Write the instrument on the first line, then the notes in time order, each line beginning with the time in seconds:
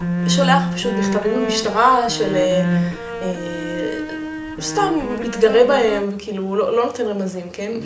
cello
0.00 F3
0.81 G3
1.23 A3
1.67 A#3
2.08 D#3
2.49 F3
2.94 A#3
3.34 D#4
4.57 D#3
5.01 G#3
5.23 A#3
5.44 C4
5.62 G#3
5.84 C#4